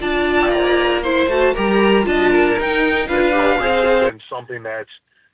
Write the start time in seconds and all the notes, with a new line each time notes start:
0.00 D4 F4 D5 A5
0.49 A#3 A#5
1.03 E4 C5 C6
1.26 A3 F#4 A5
1.53 G3 G4 A#4 A#5
2.03 D4 F4 D#5 A5
2.29 A#4
2.58 D#4 G5
3.07 D4 F4 B4 F5
3.31 G4
3.59 C4 G#4 C5